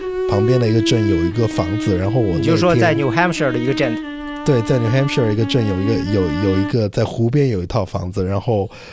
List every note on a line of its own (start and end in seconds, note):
0.00 0.64 F#4
0.64 1.32 E4
1.33 2.00 D#4
2.03 3.36 E4
3.36 4.02 D#4
4.02 5.37 D4
5.37 6.05 C#4
6.05 6.72 D4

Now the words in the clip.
旁边的一个镇有一个房子，然后我你就说在 New Hampshire 的一个镇。对，在 New Hampshire 一个镇有一个有有一个在湖边有一套房子，然后